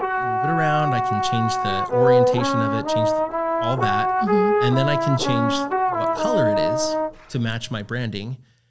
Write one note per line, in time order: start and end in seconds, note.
0.00 1.89 F#4
1.89 2.36 B3
2.38 2.84 C#4
2.84 3.29 D#4
3.29 3.77 E4
3.80 4.26 F#4
4.26 4.72 G#4
4.72 5.19 E4
5.23 5.70 C#4
5.70 5.93 F#4
5.93 6.17 E4
6.17 7.12 D#4